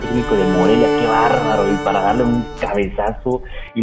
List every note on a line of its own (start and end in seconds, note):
0.00 2.68 D3
0.00 2.69 D4
0.00 2.68 A4
0.00 2.69 F#5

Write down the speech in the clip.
técnico de Morelia, qué bárbaro, y para darle un cabezazo, y